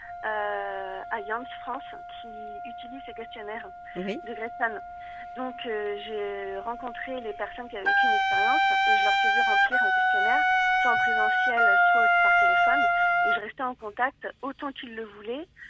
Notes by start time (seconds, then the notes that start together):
0.00 F5
7.85 G5
9.70 F#5
11.56 F5